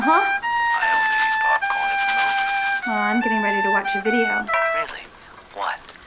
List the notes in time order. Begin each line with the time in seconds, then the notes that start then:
0.00 G5
0.42 A#5
0.80 A5
1.60 G5
2.82 F#5
3.20 A5
3.83 G5
4.04 F#5
4.47 E5